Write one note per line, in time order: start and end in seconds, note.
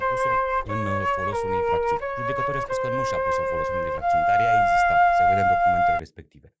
0.00 0.64 C5
0.68 1.32 C#5
1.32 1.98 A#4
2.00 2.67 C#5
2.68 4.00 C5
4.00 5.99 F5